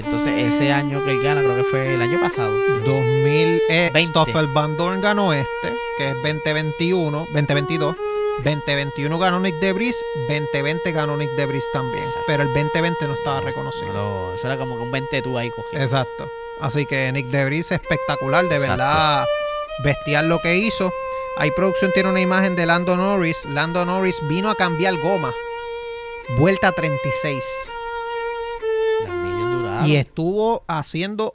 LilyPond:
\new Staff \with { instrumentName = "violin" } { \time 4/4 \tempo 4 = 64 d'4 g'4 f'8 g'8 a'4 | ais'1 | fis'8 gis'8 ais'2.~ | ais'1~ |
ais'2. c''4 | d''4 dis''4 c''2~ | c''4 ais'2. | c''4. ais'4 a'8 f'4 | }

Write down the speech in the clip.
entonces ese año que él gana, creo que fue el año pasado. si no me 2000, eh, 20. Stoffel Van Dorn ganó este, que es 2021, 2022. 2021 ganó Nick Debris, 2020 ganó Nick Debris también. Exacto. Pero el 2020 no estaba No, reconocido. no eso era como que un 20 tú ahí cogiendo. Exacto. Así que Nick Debris espectacular, de Exacto. verdad, bestial lo que hizo. Ahí producción tiene una imagen de Lando Norris. Lando Norris vino a cambiar goma. Vuelta 36. Las medium duraron. Y estuvo haciendo